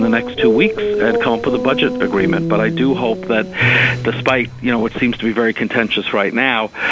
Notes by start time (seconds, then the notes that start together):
0.00 B3
0.38 A3
0.75 G#3
1.09 A#3
1.45 B3
2.19 E3
2.88 F#3
3.60 B2